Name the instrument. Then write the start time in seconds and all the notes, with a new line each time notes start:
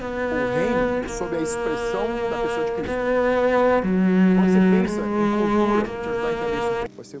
cello
0.00 B3
1.06 A#3
2.87 B3
3.83 F#3
4.85 G#3
5.85 A#3